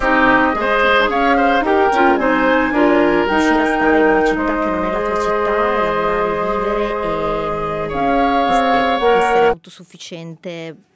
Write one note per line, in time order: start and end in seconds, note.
0.00 0.54 C4
0.00 0.52 D#4
0.00 0.55 G4
0.00 1.07 D#5
0.52 1.09 G#3
0.52 1.62 G#4
0.60 1.10 C5
1.09 1.60 C#4
1.09 1.37 C#5
1.09 1.64 F5
1.37 1.64 C5
1.60 1.88 D#4
1.60 1.91 G4
1.60 2.19 A#4
1.60 2.16 G5
1.92 2.18 C#4
1.92 2.19 F4
2.16 2.71 C4
2.16 2.74 D#4
2.16 2.73 C5
2.16 3.25 G#5
2.71 3.25 D4
2.71 3.28 F4
2.71 4.37 A#4
3.27 3.80 D#4
3.27 4.90 D#4
3.27 4.35 G5
3.80 4.35 D#3
4.35 7.90 G#3
4.35 7.88 C5
4.35 7.90 D#5
4.90 8.99 G#4
7.88 8.46 C#4
7.88 9.52 C#5
7.88 8.98 F5
8.46 9.00 C4
8.98 9.54 A#3
8.98 9.54 A#4
8.98 9.53 F#5